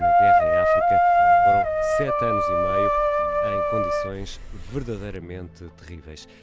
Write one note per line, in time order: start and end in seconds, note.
0.00 0.39 F5
0.39 0.80 D#5
0.80 1.63 F5
1.64 2.05 D#5
2.06 4.14 D5